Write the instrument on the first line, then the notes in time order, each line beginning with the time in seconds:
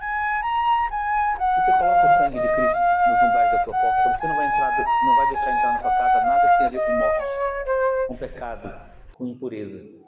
flute
0.00 G#5
0.42 A#5
0.90 G#5
1.38 F#5
1.82 F5
2.33 D#5
2.73 F5
3.70 F#5
4.19 G#5
4.85 A#5
5.33 G#5
5.81 F#5
6.23 F5
6.74 D#5
7.19 C#5
7.65 C5